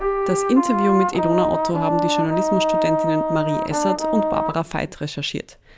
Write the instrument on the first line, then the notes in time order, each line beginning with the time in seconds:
trombone
0.00 G4
0.56 F4
1.17 D#4
1.72 D4
2.28 D#4
3.70 D4
3.98 D#4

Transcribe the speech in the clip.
Das Interview mit Ilona Otto haben die Journalismusstudentinnen Marie Essert und Barbara Veit recherchiert.